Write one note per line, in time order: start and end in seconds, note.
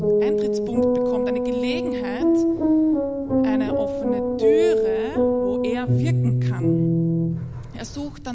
0.00 0.73 G#3
0.74 2.20 B3
2.20 2.56 E4
2.60 2.92 D#4
2.92 3.29 C#4
3.29 3.66 C4
3.69 4.03 C#4
4.03 4.39 B3
4.39 5.12 A3
5.15 5.87 B3
5.87 6.60 B2
6.60 7.33 E3